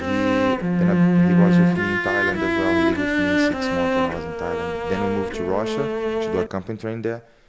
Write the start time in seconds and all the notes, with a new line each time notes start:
0.00 C4
0.61 F3
1.75 F4
2.35 E4
2.95 D4
3.52 C4
4.12 A#3
5.33 A3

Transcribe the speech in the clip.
He then I, he was with me in Thailand as well. He lived with me six months when I was in Thailand. Then we moved to Russia to do a company training there.